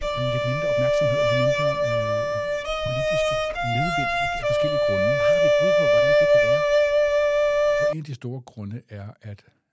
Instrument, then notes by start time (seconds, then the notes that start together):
violin
0.01 D5
2.64 D#5
3.55 F5
4.42 D5